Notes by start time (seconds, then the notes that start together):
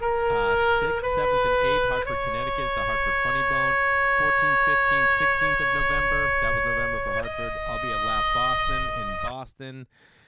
0.00 A#4
1.02 B4
2.05 C#5
7.24 D#5